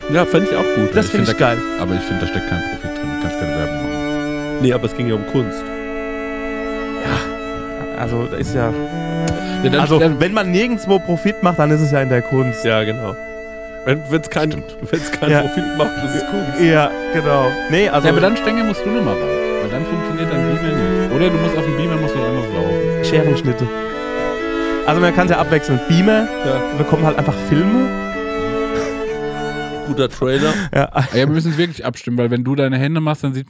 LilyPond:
<<
  \new Staff \with { instrumentName = "violin" } { \time 4/4 \tempo 4 = 64 d''4 e''4 g''4 fis''4~ | fis''4 e''2.~ | e''4 fis''2 e''4~ | e''1 |
fis''2 g''4 fis''8 e''8 | d''4 e''4. d''8 cis''4 | b'4 e''2 fis''4~ | fis''4 e''2 fis''4 | }
  \new Staff \with { instrumentName = "violin" } { \time 4/4 a'1~ | a'1~ | a'1~ | a'1~ |
a'2 b'4 cis''4 | b'4. gis'8 a'8 b'4 a'8~ | a'8 gis'8 a'2. | b'2 a'2 | }
  \new Staff \with { instrumentName = "viola" } { \time 4/4 fis'4 e'2 d'4~ | d'4 cis'2.~ | cis'4 d'2 cis'4~ | cis'1 |
d'2. cis'4 | fis'4 e'2.~ | e'4. d'8 e'8 cis'8 d'4~ | d'2 cis'4 a4 | }
  \new Staff \with { instrumentName = "cello" } { \time 4/4 d'4 cis'2 d'4 | d4 a2.~ | a4 d8 e8 fis8 d8 a4~ | a1 |
d'4 cis'4 b4 ais4 | b8 a8 gis8 e8 fis8 gis8 a4 | e4 a8 b8 cis'8 a8 d'8 cis'8 | b8 a8 g4 a4 d4 | }
>>